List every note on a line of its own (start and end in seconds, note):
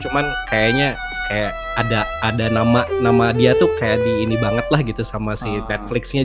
0.00 0.47 F#5
0.47 0.93 G5
0.93 1.41 F#5
1.42 2.38 E5
2.41 2.88 D5
2.88 3.34 G4
3.34 3.82 A4
3.82 4.29 B4
4.29 4.77 D5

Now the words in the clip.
cuman kayaknya kayak ada ada nama nama dia tuh kayak di ini banget lah gitu sama si Ah. Netflixnya